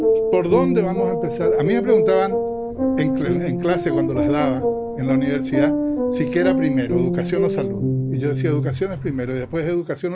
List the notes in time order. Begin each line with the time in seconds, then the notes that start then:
0.00 A3
0.49 F3
0.95 A#3
1.41 A3
1.63 G3
1.85 A3
2.29 A#3
2.78 C4
3.24 F3
3.69 F4
3.88 E4
4.15 D4
4.37 C4
4.59 A#3
5.05 C4
5.53 D4
5.96 B3
6.40 C4
6.89 F3
7.34 G3
7.79 C3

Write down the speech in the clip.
¿Por dónde vamos a empezar? A mí me preguntaban en, en clase cuando las daba en la universidad si qué era primero, educación o salud. Y yo decía, educación es primero, y después educación